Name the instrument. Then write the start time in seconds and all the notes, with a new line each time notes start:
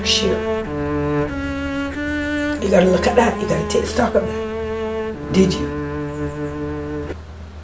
cello
0.00 A3
0.65 D3
1.28 C#4
1.94 D4
2.57 G#3
3.88 A3
5.14 D3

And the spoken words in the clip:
share? You got to look at that. You got to take stock of that. Did you?